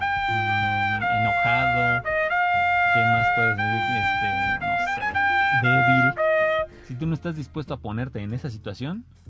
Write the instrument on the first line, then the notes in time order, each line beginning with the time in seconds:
trumpet
0.00 G5
1.00 F5
2.04 D#5
2.29 F5
3.57 G5
4.60 F5
4.86 G5
5.00 G#5
5.14 G5
5.63 F5
6.17 D#5